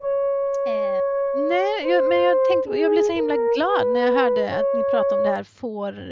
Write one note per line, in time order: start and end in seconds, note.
0.00 1.79 C#5
1.82 2.66 C5
2.66 3.11 G#4
3.15 3.60 A#4
3.60 4.49 B4
4.49 5.36 C#5